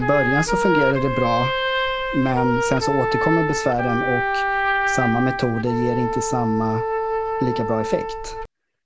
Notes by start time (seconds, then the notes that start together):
0.00 G#4
0.46 A#4
0.94 C5
2.35 A#4
2.80 A4
3.78 G4
5.64 A4